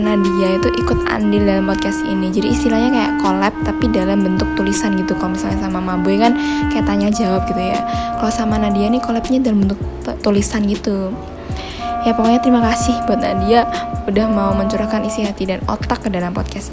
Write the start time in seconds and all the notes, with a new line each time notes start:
0.00 F4
1.19 D#4
2.35 D4
3.50 D#4
5.90 D4
7.10 A#3
9.43 F4
11.76 A#3
14.14 A3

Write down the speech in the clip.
Nadia itu ikut andil dalam podcast ini. Jadi istilahnya kayak collab tapi dalam bentuk tulisan gitu. Kalau misalnya sama Maboy kan kayak tanya jawab gitu ya. Kalau sama Nadia nih collabnya dalam bentuk tulisan gitu. Ya pokoknya terima kasih buat Nadia udah mau mencurahkan isi hati dan otak ke dalam podcast